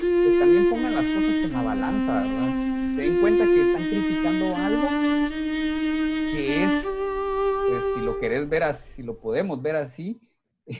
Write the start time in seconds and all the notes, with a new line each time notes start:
0.00 F4
0.74 D#4
1.51 C4
3.02 F4
3.77 D#4
4.55 D4
5.30 D#4
6.46 D4
6.83 G4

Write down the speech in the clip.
pues también pongan las cosas en la balanza, ¿verdad? Se den cuenta que están criticando algo que es, pues si lo querés ver así, si lo podemos ver así,